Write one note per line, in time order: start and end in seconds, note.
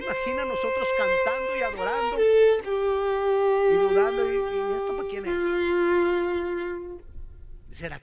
0.00 1.74 C5
1.77 2.16 A#4
2.16 2.60 A4
2.64 5.24 G4
5.24 6.98 F4